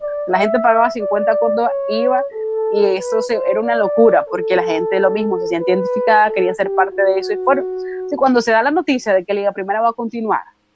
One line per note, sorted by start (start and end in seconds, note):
0.00 0.29 D5
0.29 0.95 E5
0.99 1.63 D5
1.63 2.29 C#5
2.31 2.97 A4
2.97 3.30 B4
3.30 3.62 C5
3.62 4.27 D5
4.27 5.57 A4
5.57 6.23 B4
6.25 6.58 A4
6.59 6.91 G4
6.91 8.22 F#4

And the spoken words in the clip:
La gente pagaba 50 córdobas, iba y eso era una locura porque la gente lo mismo se siente identificada, quería ser parte de eso y fueron. cuando se da la noticia de que Liga Primera va a continuar,